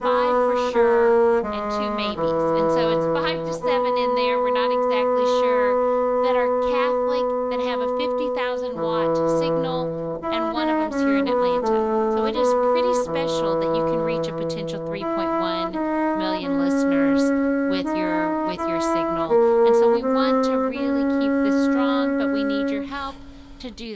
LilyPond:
\new Staff \with { instrumentName = "bassoon" } { \time 4/4 \tempo 4 = 84 b4 ais4 gis4 e4~ | e4 b2.~ | b1~ | b16 e2 e'8 dis'8 cis'8 b16~ |
b16 a4 b4 e4.~ e16~ | e4 e'4 dis'4 cis'4~ | cis'4 dis'4 e'4 ais4 | c'4 cis'2. | }